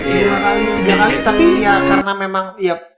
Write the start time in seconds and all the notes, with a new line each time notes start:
0.00 C#4 G#4 F5
0.22 C4
0.40 A#3 A#4
0.61 G#3
0.80 F#3 D#5
1.01 D#3
1.24 G#3 C4 G#4
1.43 F#4
1.62 C#3 C#4 F4 C#5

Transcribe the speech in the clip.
gitu. dua kali, tiga Iya. kali, tapi ya karena memang ya